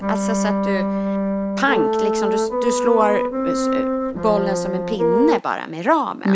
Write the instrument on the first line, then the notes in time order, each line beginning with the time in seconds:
bassoon
0.00 G3
1.66 A3
2.48 B3
3.30 C4
4.15 F3
4.97 A#3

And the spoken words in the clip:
Alltså så att du, pank, liksom du, du slår eh, bollen som en pinne bara med ramen.